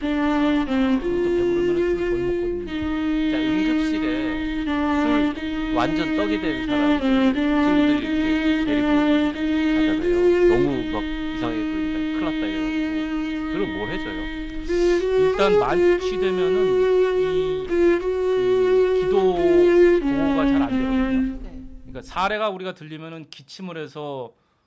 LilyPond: \new Staff \with { instrumentName = "viola" } { \time 4/4 \tempo 4 = 90 d'4 c'8 f'2~ f'8 | dis'2. d'4 | dis'2 d'8 c'8 d'4 | dis'4 d'4 dis'4 f'4 |
dis'1~ | dis'2 f'8 fis'8 gis'8 f'8 | fis'2~ fis'8 f'8 fis'4~ | fis'4 f'4 cis'4 c'4 | }